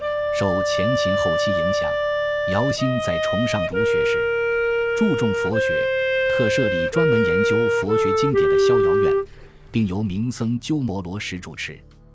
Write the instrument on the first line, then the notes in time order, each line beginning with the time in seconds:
clarinet
0.00 D5
2.77 D#5
3.72 A#4
5.52 C5
6.92 A#4
7.86 A4
8.32 G4